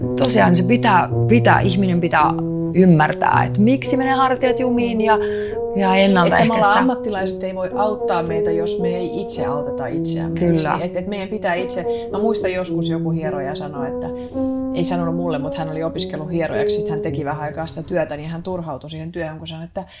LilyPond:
\new Staff \with { instrumentName = "tuba" } { \time 4/4 \tempo 4 = 109 b,2 ais,4 b,4 | e4 fis4 b,4 b4 | ais4 gis4 ais4 b4~ | b4 fis4 b8 ais8 gis4 |
ais4 b4 e4 fis4~ | fis4 b8 ais8 gis8 fis8 e4 | fis4 b4 c'2 | cis'4 fis4 gis4 cis4 | }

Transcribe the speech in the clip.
tosiaan se pitää, pitää, ihminen pitää ymmärtää, että miksi menee hartiat jumiin niin. ja ja ennaltaehkäistä. Että ammattilaiset ei voi auttaa meitä, jos me ei itse auteta itseämme. Kyllä. Et, et meidän pitää itse, mä muistan joskus joku hieroja sanoi, että ei sanonut mulle, mutta hän oli opiskellut hierojaksi, sitten hän teki vähän aikaa sitä työtä, niin hän turhautui siihen työhön, kun sanoi, että